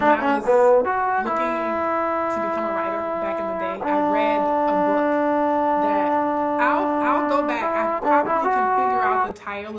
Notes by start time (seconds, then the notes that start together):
0.00 D4
0.20 C#4
0.46 B3
0.84 F#4
1.26 E4
3.82 D4
7.60 E4
8.04 D4
8.25 E4
8.44 F#4